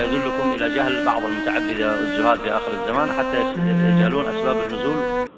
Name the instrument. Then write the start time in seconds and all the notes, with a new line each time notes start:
cello
0.00 C4
0.58 D4
1.17 D#4
1.77 D4
2.35 A#3
2.96 C4
3.55 F3
4.11 A3
4.70 B3